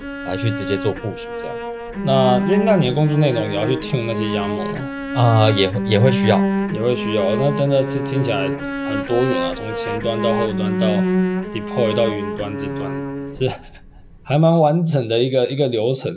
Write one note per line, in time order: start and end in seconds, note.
0.00 0.95 C#4
0.97 1.93 A#3
1.94 2.85 G3
2.85 3.81 D#3
3.81 4.76 G#3
4.77 5.73 C#4
5.73 6.68 G3
6.70 7.65 G#3
7.65 8.58 C#3
8.58 9.06 C#4
9.07 9.53 C4
9.53 10.01 A#3
10.01 10.49 G#3
10.49 11.43 F#3
11.43 12.38 G#3
12.40 13.35 C#3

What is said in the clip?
来去直接做部署这样。那那那你的工作内容也要去听那些 YAML 吗？啊、呃，也也会需要，也会需要。那真的听听起来很多元啊，从前端到后端到 deploy 到云端这端 是还蛮完整的一个一个流程。